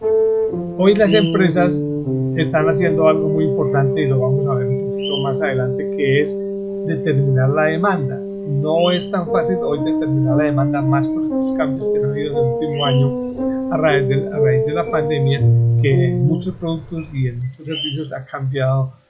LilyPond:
\new Staff \with { instrumentName = "tuba" } { \time 4/4 \tempo 4 = 117 a4 f4 e4 d4 | c4 g2.~ | g1~ | g1~ |
g2 ais4 dis'4 | d'4 dis'4 c'4 gis4 | ais4 b4 c'4 g4 | a4 ais4 ais,4 f4 | }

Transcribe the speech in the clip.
Hoy las empresas están haciendo algo muy importante y lo vamos a ver un poquito más adelante, que es determinar la demanda. No es tan fácil hoy determinar la demanda más por estos cambios que han habido en el último año a raíz de, a raíz de la pandemia, que en muchos productos y en muchos servicios ha cambiado